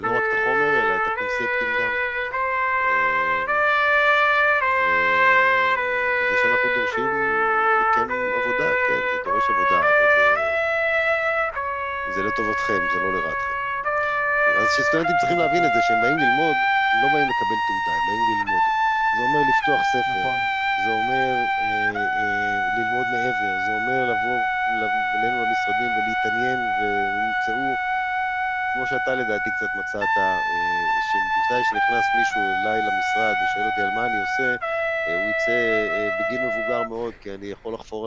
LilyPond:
\new Staff \with { instrumentName = "trumpet" } { \time 4/4 \tempo 4 = 52 a'4 b'4 c''4 d''4 | c''4 b'4 a'4 b'4 | cis''8 d''8 e''4 cis''2 | d''4 f''4 g''4 ais''4 |
a''4 g''2 fis''4~ | fis''1~ | fis''2 a''4. g''8 | fis''2 e''2 | }